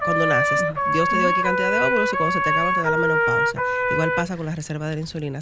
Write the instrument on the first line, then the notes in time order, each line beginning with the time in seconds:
trumpet
0.00 D5
0.75 C#5
1.43 B4
2.12 C#5
2.84 A#4
3.57 B4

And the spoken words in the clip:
cuando naces. Dios te dio X cantidad de óvulos y cuando se te acaban te da la menopausia. Igual pasa con la reserva de la insulina.